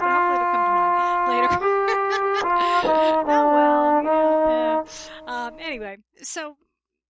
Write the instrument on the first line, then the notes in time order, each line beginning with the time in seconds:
trombone
0.00 F4
1.61 G4
2.43 F4
2.85 D#4
3.25 D4
4.04 D#4